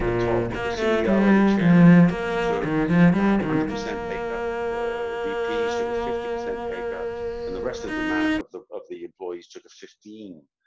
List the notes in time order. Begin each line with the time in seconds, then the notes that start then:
0.00 A#2
0.54 A#3
0.77 A3
1.06 G3
1.60 F3
2.09 A#3
2.64 D#3
2.89 F3
3.13 G3
3.42 D#3
3.68 A#3
7.88 D#4